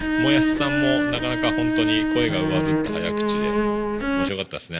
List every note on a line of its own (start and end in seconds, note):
0.00 0.56 D#4
0.57 1.14 D4
1.18 2.28 D#4
2.28 2.85 D#3
2.86 4.00 G#3
4.00 4.29 C#4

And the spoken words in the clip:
もやしさんもなかなか本当に声が上ずって早口で面白かったですね。